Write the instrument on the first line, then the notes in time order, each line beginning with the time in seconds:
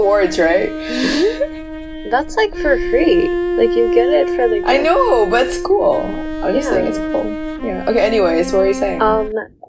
viola
0.00 D#4
2.52 F4
5.90 D#4
7.58 C4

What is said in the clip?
awards, right? that's like for free. Like you get it for the I know, but it's cool. I'm just saying it's cool. Yeah. Okay. Anyways, what were you saying? Um,